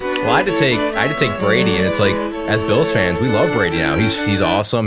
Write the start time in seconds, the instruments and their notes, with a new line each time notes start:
0.00 cello B3, viola D4, violin F#4 B4
0.22 violin G#4
0.45 cello A3, viola E4, violin A4 C#5
0.68 viola D4, violin B4 D5
0.92 viola C#4, violin C#5 E5
1.14 cello G#3, viola B3
1.38 cello F#3, viola A3, violin D5
1.85 cello G#3, viola E4, violin B4
2.31 cello A3, violin A4 C#5
3.24 cello D4, viola D4, violin F#5
3.69 cello C#4, viola E4, violin G5
4.14 viola D4, cello D4, violin F#5
4.40 viola E4, violin G5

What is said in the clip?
Well, I had to take I had to take Brady, and it's like as Bills fans, we love Brady now. He's he's awesome.